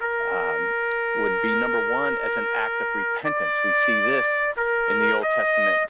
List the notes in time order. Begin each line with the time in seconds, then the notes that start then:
0.00 A#4
3.24 D5
4.56 A#4
5.22 D#5